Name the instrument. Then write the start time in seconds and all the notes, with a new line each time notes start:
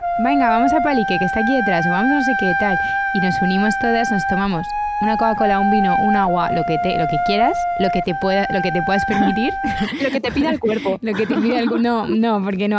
flute
0.00 F5
0.88 G5
4.49 G#5
5.37 G5
6.26 F5
8.07 G5